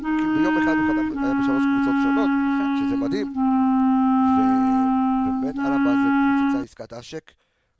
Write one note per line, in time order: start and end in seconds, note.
0.00 1.11 D#4
1.12 3.31 C#4
3.31 5.53 C4
5.53 6.64 C#4